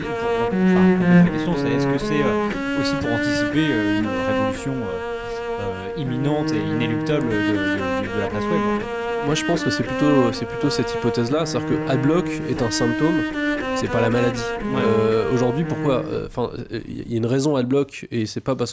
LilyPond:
\new Staff \with { instrumentName = "cello" } { \time 4/4 \tempo 4 = 119 ais4 fis4 f8 dis8 cis4 | gis4 cis'4 d'4 dis'4 | c'4 ais2. | dis2~ dis8 dis'8 d'8 c'8 |
ais8 gis4 ais4 dis'8 d'8 c'8~ | c'8 ais2 dis4.~ | dis4 dis'4. d'8 c'8 b8 | c'8 ais8 gis4 ais4 dis4 | }